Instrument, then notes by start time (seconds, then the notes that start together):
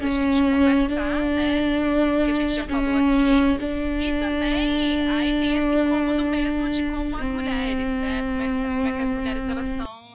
viola
0.00 C#4
0.89 D4
2.69 C#4
3.59 D4
7.18 C4